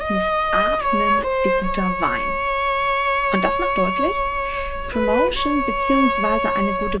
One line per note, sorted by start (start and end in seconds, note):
0.00 0.80 D#5
0.80 1.21 C#5
1.23 1.63 C5
1.63 4.91 C#5
4.92 5.33 B4
5.35 6.98 C#5